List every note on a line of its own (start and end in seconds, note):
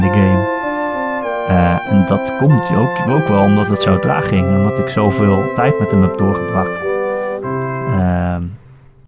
0.00 0.30 F4
0.00 1.84 F4
0.00 0.60 C5
0.00 1.22 A5
0.30 0.61 E4
0.60 0.93 D4
0.60 1.84 D5
0.93 1.22 C4
1.22 1.84 A#3
1.22 2.46 G5
1.84 2.47 C4
1.84 2.46 E4
1.84 3.69 C5
2.47 3.08 F3
2.47 3.10 F4
2.47 3.08 A5
3.08 3.39 E3
3.08 4.94 G4
3.08 3.70 G5
3.39 3.70 F3
3.69 4.32 G3
3.69 4.31 B4
3.69 4.34 D5
4.31 4.94 C3
4.31 4.93 C5
4.31 6.17 E5
4.94 5.25 C4
4.94 6.80 C4
4.94 5.56 G4
5.25 5.56 B3
5.56 5.87 A3
5.56 6.79 A4
5.87 6.16 G3
6.16 6.78 F3
6.16 7.41 D5
6.80 7.42 G3
6.80 7.41 B3
6.80 8.06 G4
7.41 8.05 C3
7.41 8.03 E4
7.41 8.04 C5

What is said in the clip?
de game. Eh, en dat komt ook, ook wel omdat het zo traag ging en omdat ik zoveel tijd met hem heb doorgebracht. Ehm